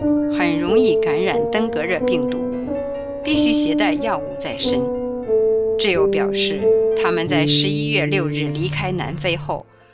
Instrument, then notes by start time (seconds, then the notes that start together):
tuba
0.00 D4
0.67 A3
1.31 A#3
1.99 B3
2.66 C#4
3.33 D4
3.96 C#4
4.63 B3
5.26 A3
5.94 G3
6.60 A3
7.26 D3